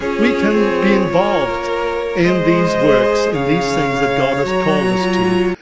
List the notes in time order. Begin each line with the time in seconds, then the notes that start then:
0.00 C#4 F4 G#4 C#5
0.52 C4
1.11 A#3 A#4
2.22 G#3 G#4 C5 D#5
3.32 C#3 C#5 F5
4.41 F#3 F#4 A#5
5.00 F4